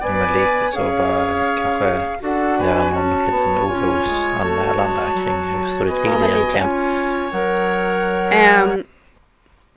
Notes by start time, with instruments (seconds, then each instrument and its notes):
0.00 bassoon B3, clarinet B4, oboe D5, flute G#5
0.70 bassoon C#4, clarinet G#4, oboe C#5, flute F5
2.20 bassoon D4, clarinet F#4, oboe A4, flute F#5
2.58 oboe B4, flute G#5
2.92 bassoon C#4, oboe C#5, flute A5
3.29 bassoon B3
3.65 bassoon C#4, clarinet F4, flute G#5
4.05 bassoon G#3
4.40 bassoon A3, clarinet F#4, flute A5
4.77 bassoon G#3
5.14 bassoon F#3
5.86 bassoon B3, oboe D#5, flute G#5
6.57 bassoon C#4, clarinet F4, oboe C#5
7.31 bassoon F#3, clarinet A#4, flute F#5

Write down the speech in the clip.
Men lite så bara kanske göra någon liten orosanmälan där kring hur står det till Ja, egentligen. Ehm,